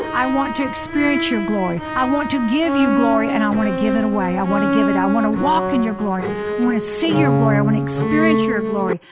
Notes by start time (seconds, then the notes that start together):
0.00 D#4
0.87 E4
1.77 D#4
2.63 C#4
3.55 C4
4.44 C#4
5.34 F#3
6.25 G#3
7.12 C#3
8.00 A3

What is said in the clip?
I want to experience your glory. I want to give you glory and I want to give it away. I want to give it. I want to walk in your glory. I want to see your glory. I want to experience your glory.